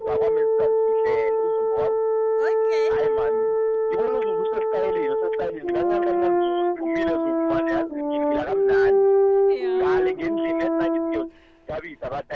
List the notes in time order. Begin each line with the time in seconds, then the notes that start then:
0.00 A4
5.62 F4
6.76 E4
7.89 D4
8.48 G4
9.59 F#4
10.17 E4